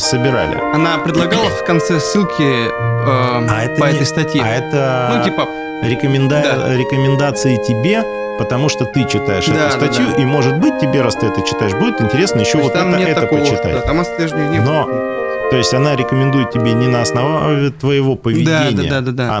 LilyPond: <<
  \new Staff \with { instrumentName = "trumpet" } { \time 4/4 \tempo 4 = 109 g''4 f''4 dis''2 | d''2 dis''2 | g''2.~ g''16 gis''8. | g''16 ais''4 gis''2~ gis''8.~ |
gis''16 f''2 g''4 gis''8.~ | gis''4~ gis''16 g''4 f''4.~ f''16~ | f''2 g''4 dis''4~ | dis''4 d''4 dis''2 | }
  \new Staff \with { instrumentName = "horn" } { \time 4/4 ais'2 c''2 | ais'1~ | ais'2.~ ais'16 c''8.~ | c''16 cis''4 c''2~ c''8.~ |
c''16 gis'2 ais'4 c''8.~ | c''16 ais'4. c''8 d''4.~ d''16~ | d''2. c''4~ | c''4 ais'2. | }
  \new Staff \with { instrumentName = "trombone" } { \time 4/4 dis'4 f'4 g'4 f'4~ | f'2 dis'2~ | dis'1~ | dis'1~ |
dis'16 cis'2. dis'8.~ | dis'16 f'4 g'8 gis'8 ais'4.~ ais'16~ | ais'2 g'2 | f'2 g'2 | }
  \new Staff \with { instrumentName = "tuba" } { \time 4/4 dis'4 d'4 c'8 ais8 a4 | ais4 ais,4 dis2~ | dis4~ dis16 dis'4. d'8 c'8 ais16~ | ais16 gis8 g8 gis2~ gis8.~ |
gis16 cis4 cis'8 c'8 ais4 c'8.~ | c'16 d'4 dis'4 ais4.~ ais16~ | ais2 b4 c'8 ais8 | a4 ais4 dis2 | }
>>